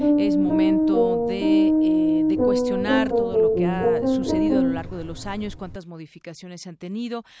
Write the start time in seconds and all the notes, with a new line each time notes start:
0.00 D4
0.49 D#4
0.93 A#3
1.40 D#4
2.38 B3
2.87 C4
3.10 A#3
3.32 A3
3.54 F3
3.81 A#3
4.01 C4
4.28 D#4
4.49 C4